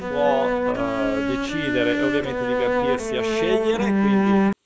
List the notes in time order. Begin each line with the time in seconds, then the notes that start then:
0.00 B3
0.75 C#4
1.49 D4
2.24 B3
2.98 A3
3.78 G3